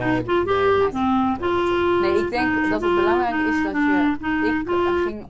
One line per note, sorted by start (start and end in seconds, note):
0.00 0.21 D#4
0.26 0.45 F4
0.45 0.91 G4
0.91 1.38 C4
1.39 2.32 F4
2.34 2.79 D#4
2.79 3.25 F4
3.27 3.70 D#4
3.70 4.16 D4
4.19 4.64 D#4
4.64 5.11 F4